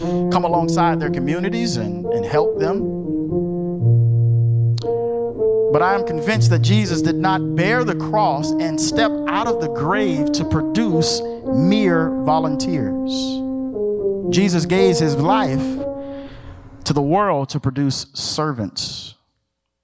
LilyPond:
\new Staff \with { instrumentName = "tuba" } { \time 4/4 \tempo 4 = 118 f4 e4 f2 | ais8 a8 g8 f8 dis8 f4 ais,8~ | ais,4. ais4 a4 ais8~ | ais8 ais,4 dis2~ dis8~ |
dis8 dis'4 d'4 ais4 c'8 | d'8 dis'4 ais4 c'4.~ | c'2. gis8 g8 | f4 ais4 c'4 cis'4 | }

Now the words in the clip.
come alongside their communities and, and help them. But I am convinced that Jesus did not bear the cross and step out of the grave to produce mere volunteers. Jesus gave his life to the world to produce servants.